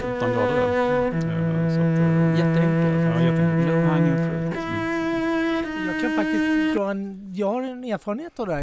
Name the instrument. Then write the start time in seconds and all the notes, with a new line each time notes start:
cello
0.00 B3
1.11 E3
4.54 E4
5.63 D#4